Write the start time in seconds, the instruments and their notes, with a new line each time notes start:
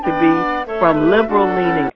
0.00 bassoon B3, clarinet D4, oboe D5, flute G5
0.33 flute F#5
0.65 bassoon A3, clarinet A4, oboe C#5, flute E5
0.95 clarinet G4, oboe B4
1.25 bassoon D4, clarinet F#4, oboe A4, flute F#5
1.59 bassoon C#4, clarinet E4